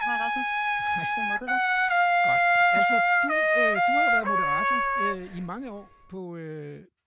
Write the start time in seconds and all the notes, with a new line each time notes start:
0.00 G#5
1.47 F#5
1.89 F5
3.28 D#5
3.75 F5
4.25 C#5